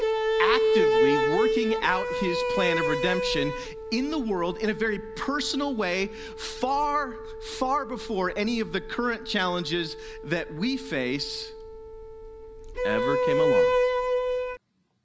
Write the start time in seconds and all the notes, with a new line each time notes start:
0.00 A4
1.83 B4
3.64 A4
12.76 B4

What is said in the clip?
actively working out his plan of redemption in the world in a very personal way, far, far before any of the current challenges that we face ever came along.